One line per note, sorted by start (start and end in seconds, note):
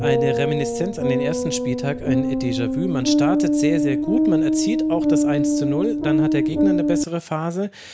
0.00 0.99 A#3
0.99 1.99 B3
2.05 3.02 C4
3.02 4.02 D4
4.02 5.00 D#4
5.00 6.00 D4
6.01 6.51 D#4
6.55 7.04 D4